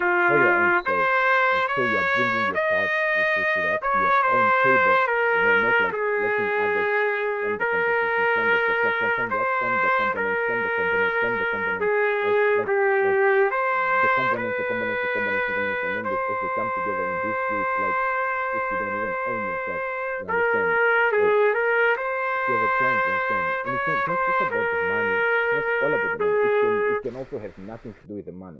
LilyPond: \new Staff \with { instrumentName = "trumpet" } { \time 4/4 \tempo 4 = 71 f'4 c''4 cis''4 dis''4~ | dis''8 cis''8 c''4 ais'4 gis'4~ | gis'4 ais'2 c''4 | ais'2 gis'4 g'4 |
c''4 b'2 c''4~ | c''1 | ais'4 gis'8 ais'8 c''2 | cis''8 c''8 ais'2 gis'4 | }